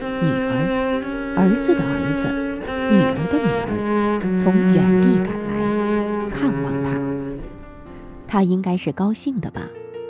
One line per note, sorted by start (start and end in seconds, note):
0.00 1.02 C4
1.02 2.60 C#4
2.67 3.16 C4
3.16 3.67 A#3
3.67 4.20 G#3
4.22 5.26 F#3
5.26 6.31 G#3
6.33 7.38 C#3